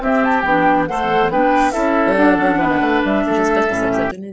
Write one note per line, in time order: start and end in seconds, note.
0.00 0.43 C4
0.00 0.89 G4
0.00 0.24 E5
0.24 0.40 A5
0.40 0.88 B3
0.40 0.88 D4
0.40 0.84 G5
0.87 1.29 A3
0.87 1.31 A4
0.87 1.32 C5
0.87 1.30 F#5
1.29 1.72 B3
1.29 1.71 D4
1.29 1.72 B4
1.29 1.71 G5
1.71 2.17 C#4
1.71 2.15 E4
1.71 2.58 A4
1.71 2.14 E5
2.16 3.67 D4
2.16 2.38 D4
2.16 3.02 F#5
2.38 2.60 C#4
2.58 2.80 B3
2.58 3.23 B4
2.80 3.02 A3
3.04 3.25 G3
3.04 4.11 E5
3.25 3.68 A3
3.25 3.91 A4
3.68 4.11 A2
3.68 4.11 C#4
3.92 4.11 G4